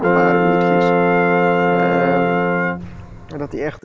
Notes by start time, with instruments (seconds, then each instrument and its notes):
0.00 tuba F3, trombone C4, horn A4, trumpet F5